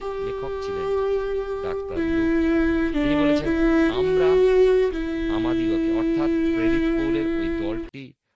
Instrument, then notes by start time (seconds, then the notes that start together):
viola
0.00 G4
1.96 E4
2.93 D4
3.44 E4
3.93 F#4
4.91 E4